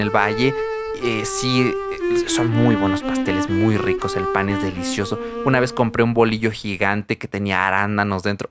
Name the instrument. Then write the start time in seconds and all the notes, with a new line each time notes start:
viola
0.00 A4
1.00 G4
2.00 F4
2.27 E4
2.50 D4
3.00 C4
3.25 D4
3.48 E4
3.73 F#4
4.00 G4
4.47 D4
4.75 C4
4.98 A#3